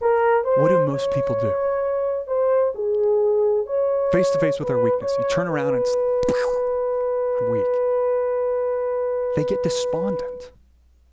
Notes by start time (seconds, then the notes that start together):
0.01 A#4
0.44 C5
0.90 C#5
2.27 C5
2.74 G#4
3.66 C#5
4.61 B4
5.00 C#5
5.48 B4